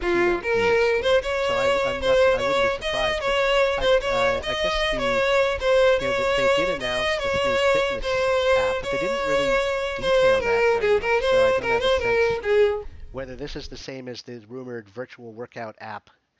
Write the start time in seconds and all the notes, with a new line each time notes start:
0.01 F4
0.42 A#4
1.02 C5
1.22 C#5
2.01 C5
2.38 C#5
2.81 D#5
3.20 C#5
3.80 C5
4.00 C#5
4.43 D#5
4.98 C#5
5.60 C5
5.99 C#5
6.80 D#5
7.19 C#5
8.02 C5
8.82 C#5
10.01 C5
10.40 A#4
10.81 G#4
11.01 A#4
11.21 C5
11.61 A#4
11.80 C5
11.99 A#4
12.42 G#4